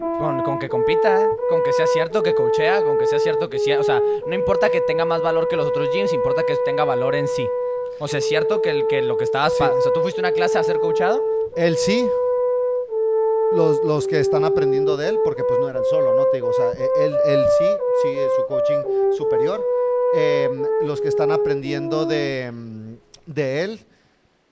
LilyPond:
\new Staff \with { instrumentName = "horn" } { \time 4/4 \tempo 4 = 86 e'4 a'4 b'4 a'4~ | a'4 gis'4 b'2~ | b'2.~ b'8 a'8~ | a'4. b'4 a'4.~ |
a'8 b'2 a'4. | g'4. a'8 b'8 c''4 b'8 | c''8 d''4 b'8 c''8 d''8 g'8 a'8 | b'4. a'8 gis'4 e'4 | }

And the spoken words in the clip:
con, con que compita, ¿eh? con que sea cierto que coachea, con que sea cierto que sí, o sea, no importa que tenga más valor que los otros gyms, importa que tenga valor en sí. O sea, es cierto que, el, que lo que estabas, Sí. o sea, tú fuiste a una clase a ser coachado. Él sí. Los, los que están aprendiendo de él, porque pues no era él solo, ¿no? Te digo, o sea, e- él, él sí, sí es su coaching superior. Em, los que están aprendiendo de, mm, de él,